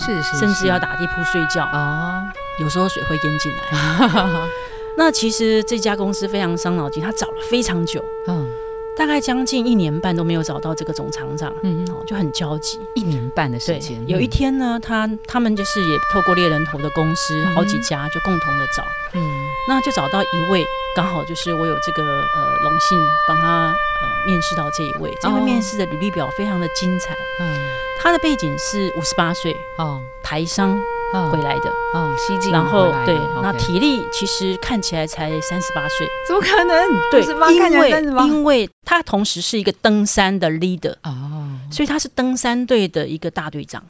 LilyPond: \new Staff \with { instrumentName = "oboe" } { \time 4/4 \tempo 4 = 51 fis'2 cis''4. b'8 | a'1~ | a'1~ | a'4~ a'16 d''4 cis''4 d''8.~ |
d''16 c''2 d''4.~ d''16~ | d''4~ d''16 c''2~ c''8.~ | c''2 ais'2~ | ais'2 c''4 ais'4 | }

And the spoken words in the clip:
是是，甚至要打地铺睡觉哦。有时候水会淹进来。那其实这家公司非常伤脑筋，他找了非常久。嗯。大概将近一年半都没有找到这个总厂长，嗯哦，就很焦急。一年半的时间，有一天呢，他他们就是也透过猎人头的公司，好几家就共同的找，嗯，那就找到一位，刚好就是我有这个呃荣幸帮他呃面试到这一位，这位面试的履历表非常的精彩，嗯，他的背景是五十八岁，哦，台商。回来的，嗯，西进，然后对，那体力其实看起来才三十八岁，怎么可能？对，因为 因为他同时是一个登山的 leader 哦，所以他是登山队的一个大队长。